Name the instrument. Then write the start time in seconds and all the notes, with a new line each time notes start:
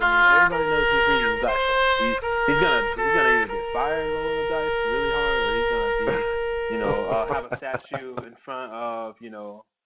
oboe
0.00 F4
0.51 A#4
1.46 C5
2.22 A#4
2.97 A4
3.48 A#4